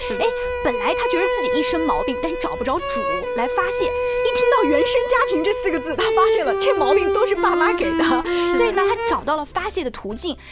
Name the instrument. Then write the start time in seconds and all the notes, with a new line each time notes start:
violin
0.00 B4
2.79 C#5
3.22 B4
5.97 A4
6.45 G4
7.35 F4
7.82 E4
8.25 F4
8.73 G4
8.95 A#4